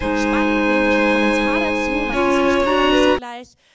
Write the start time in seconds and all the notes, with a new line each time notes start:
0.00 G#3 D#4 C5 G#5
2.11 C#4 F4 C#5
2.64 D4 F#4 A#5
2.91 B4